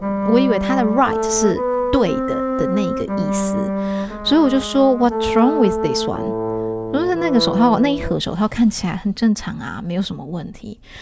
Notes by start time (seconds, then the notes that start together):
0.00 G3
1.04 A3
1.54 B3
2.04 C4
3.06 G3
4.07 G#3
5.08 A3
6.12 A2
7.12 E3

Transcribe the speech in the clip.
我以为他的 right 是对的的那个意思，所以我就说，What's wrong with this one？如果是那个手套那一盒手套看起来很正常啊，没有什么问题。